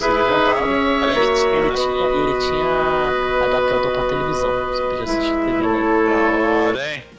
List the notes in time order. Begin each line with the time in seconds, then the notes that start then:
0.00 E4 G#4 B4 E5
0.29 D#4
0.55 C#4 C#5
1.14 A#3 F#4
1.73 B3 B4 D#5
5.05 G#3 E4 E5
5.61 A3 A4 C#5